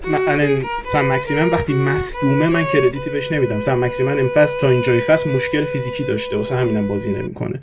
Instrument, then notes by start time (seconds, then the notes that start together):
violin
0.03 F#4
0.39 G#4
0.62 A#4
0.84 B4
1.25 A#4
1.67 F#4
2.13 B4
2.51 C#5
2.94 B4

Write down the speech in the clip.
الان سم مکسیمن وقتی مصدومه من creditی بهش نمیدم. سم مکسیمن این فصل تا اینجای فصل مشکل فیزیکی داشته. واسه همینم بازی نمی‌کنه.